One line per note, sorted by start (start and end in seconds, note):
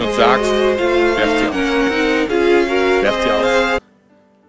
0.00 0.78 G#3
0.00 0.39 G#4
0.00 1.52 C5
0.00 0.76 D#5
0.39 0.77 F#4
0.77 1.48 A3
0.77 1.15 F4
0.77 1.51 F5
1.17 1.52 D#4
1.48 1.86 A#3
1.48 1.90 C#4
1.48 2.28 A#4
1.48 2.27 F#5
1.88 2.26 C4
1.88 2.28 D#4
2.28 3.03 C#4
2.28 2.67 F4
2.28 2.66 G#4
2.28 3.04 F5
2.67 3.05 F#4
2.67 3.03 A#4
3.03 3.78 C4
3.03 3.78 G#4
3.03 3.78 C5
3.03 3.42 D#5
3.42 3.78 F5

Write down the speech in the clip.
uns sagst, werft sie aus. Werft sie aus.